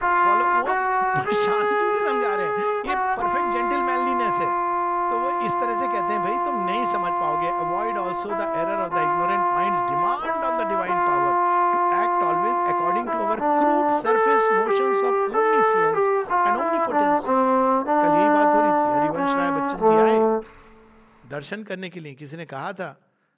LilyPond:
\new Staff \with { instrumentName = "trombone" } { \time 4/4 \tempo 4 = 94 f'4 fis'4 gis'2~ | gis'8 fis'8 f'2.~ | f'1~ | f'4 e'4 f'2 |
e'4 f'2.~ | f'8 e'8 d'4 a'4 g'4 | a'4 g'8 f'8 e'8 d'8 c'4 | d'2 cis'4 a4 | }